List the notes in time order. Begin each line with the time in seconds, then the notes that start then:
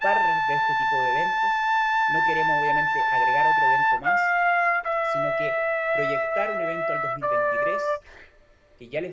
0.00 A5
4.03 F5
4.84 E5
7.21 D5